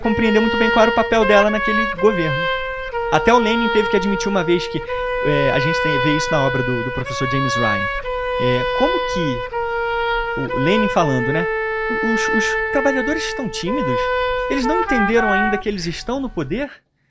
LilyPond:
\new Staff \with { instrumentName = "oboe" } { \time 4/4 \tempo 4 = 123 ais'2~ ais'8 c''8 cis''4 | c''2 ais'2~ | ais'2 b'2~ | b'2~ b'8 cis''4.~ |
cis''8 b'2. ais'8~ | ais'4. b'4 a'4.~ | a'1 | b'2 a'8 g'8 fis'4 | }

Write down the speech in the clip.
compreender muito bem qual era o papel dela naquele governo. Até o Lenin teve que admitir uma vez que é, a gente tem, vê isso na obra do, do professor James Ryan. É, como que o Lenin falando, né? Os, os trabalhadores estão tímidos? Eles não entenderam ainda que eles estão no poder?